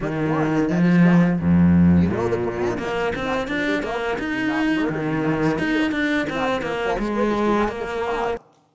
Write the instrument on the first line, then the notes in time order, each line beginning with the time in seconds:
cello
0.01 D#3
0.70 F3
1.40 F2
2.09 A#2
2.77 A#3
3.15 C4
3.47 D4
3.82 A#3
4.18 D#4
4.89 D#3
5.58 D#4
5.91 D4
6.29 C4
6.61 A#3
6.98 G#3
7.68 A#3